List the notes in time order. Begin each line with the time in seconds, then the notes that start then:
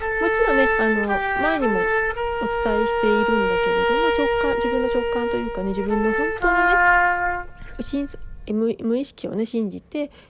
0.00 A4
1.07 G4
1.60 A4
2.16 A#4
5.89 A4
6.40 F4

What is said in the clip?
もちろんね、あの、前にもお伝えしているんだけれども直感自分の直感というかね自分の本当のね無意識をね信じて